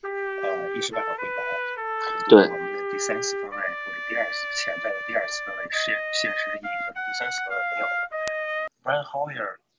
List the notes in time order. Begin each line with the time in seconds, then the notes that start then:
0.03 G4
0.91 A4
1.18 B4
1.76 A4
2.37 G4
3.50 D5
5.72 D#5
6.63 F5
6.94 F#5
7.50 F5
8.11 D#5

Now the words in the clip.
呃一时半会儿回不来了，对我们的第三次分位或者第二次潜在的第二次分位现现实意义上的第三次分位没有了，Brian Hoyer